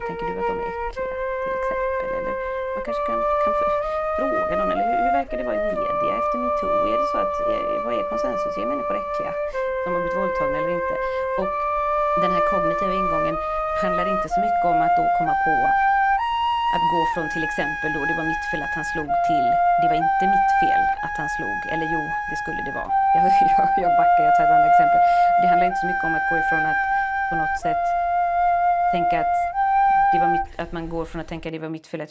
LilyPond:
\new Staff \with { instrumentName = "flute" } { \time 4/4 \tempo 4 = 63 ais'4 c''2 d''4 | dis''4 f''8 dis''8 d''2~ | d''2 c''2 | d''2 dis''4 f''4 |
g''4 ais''4 gis''2 | f''4 g''4 gis''2 | g''4 f''2 g''4~ | g''4 f''2 g''4 | }